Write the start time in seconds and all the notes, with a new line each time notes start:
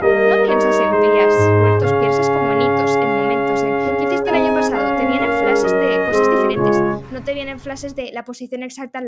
0.00 G3 A#3 A#4 D#5
0.47 D#4 C#5
0.88 G#3 G#4 C5
1.37 G#2
1.81 C#3 C#4 F5
3.85 C#4
4.24 D#4 G#5
4.32 C4
4.74 C#4 F5
4.96 C4
5.19 A#3 A#4
5.40 G#3
5.62 F#3 D#5
6.09 G#3 C4 G#4
6.33 F#4
6.54 C#3 G#3 F4 C#5